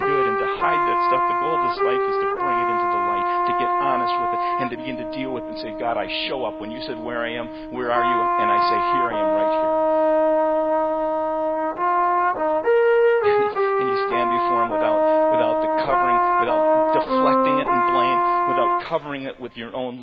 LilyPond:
\new Staff \with { instrumentName = "trombone" } { \time 4/4 \tempo 4 = 102 g'4 f'2 g'4 | f'1 | dis'1~ | dis'4. f'2 dis'8~ |
dis'1 | f'4 dis'8 ais'4 gis'8 g'4 | f'4 dis'2 f'4 | dis'4 c'4 f'2 | }